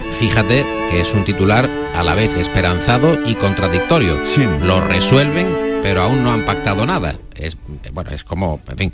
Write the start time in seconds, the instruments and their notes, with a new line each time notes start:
0.00 cello A3, viola E4, violin C#5 A5
1.24 cello D3, viola D4, violin A4 F#5
2.69 cello D4
3.32 cello B3, violin B4 G5
3.94 cello A3, violin F#4 F#5
4.59 cello G3, violin B4 E5
5.19 cello A3, viola C#4, violin A4
5.84 cello D3, viola D4, violin F#5
6.45 viola C#4